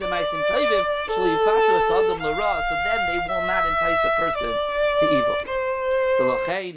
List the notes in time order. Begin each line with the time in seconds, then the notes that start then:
0.00 D5
1.08 A4
2.19 F5
3.28 E5
4.34 D5
5.46 C5